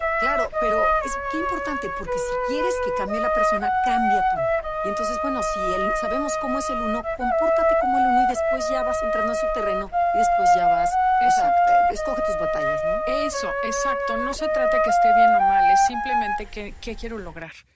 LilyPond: \new Staff \with { instrumentName = "flute" } { \time 4/4 \tempo 4 = 117 e''4 dis''4 cis''2 | b'2 dis''4 fis''4~ | fis''8 e''8 dis''2.~ | dis''4.~ dis''16 e''16 fis''16 e''4 fis''8.~ |
fis''16 e''8 dis''2~ dis''8 f''8.~ | f''4~ f''16 fis''4 f''4 dis''8.~ | dis''2 cis''2 | dis''4 f''4 g''4 gis''4 | }